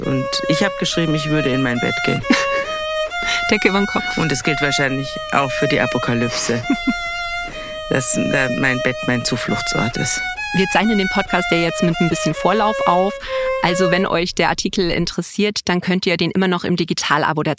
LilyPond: \new Staff \with { instrumentName = "violin" } { \time 4/4 \tempo 4 = 136 cis''2 dis''2 | f''4 cis''4 dis''4 f''4 | fis''2 f''4 dis''4~ | dis''2. f''4~ |
f''4 dis''2.~ | dis''4. f''4 fis''4 gis''8~ | gis''8 fis''4 f''4 dis''8 f''8 dis''8 | cis''2 c''4 cis''4 | }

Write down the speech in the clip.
Und ich habe geschrieben, ich würde in mein Bett gehen. Decke über den Kopf. Und es gilt wahrscheinlich auch für die Apokalypse. dass da mein Bett mein Zufluchtsort ist. Wir zeichnen den Podcast ja jetzt mit ein bisschen Vorlauf auf. Also wenn euch der Artikel interessiert, dann könnt ihr den immer noch im Digitalabo der